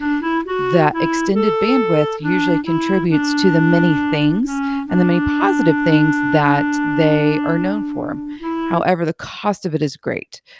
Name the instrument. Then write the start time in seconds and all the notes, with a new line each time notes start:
clarinet
0.00 D4
0.21 E4
0.45 F#4
0.91 E4
1.32 A4
2.20 D4
2.63 E4
3.08 D4
4.43 C#4
4.85 D4
8.39 E4